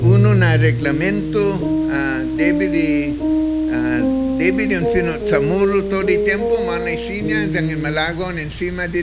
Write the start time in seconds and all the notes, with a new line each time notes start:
0.00 A#2
0.77 D#3
1.61 D#4
2.37 D4
3.19 D#4
3.98 C4
4.81 A#3
5.19 G#3
5.57 G3
6.01 G#3
6.38 A#3
7.20 D#3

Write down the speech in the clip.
uno na reglamento uh, debi di uh, debi di un fino samuro todo il tempo mana isinya dangin malagon encima di